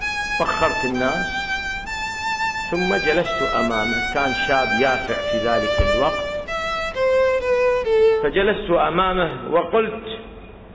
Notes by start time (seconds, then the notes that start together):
0.00 G#5
0.45 A5
0.94 G5
1.85 A5
2.74 G5
3.25 E5
3.70 F#5
4.15 G5
5.07 D5
6.47 E5
6.94 C5
7.40 B4
7.84 A4